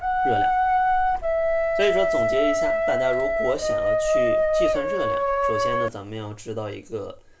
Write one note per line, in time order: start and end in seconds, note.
0.00 1.18 F#5
1.21 3.57 E5
3.57 4.74 D#5
4.74 5.88 C#5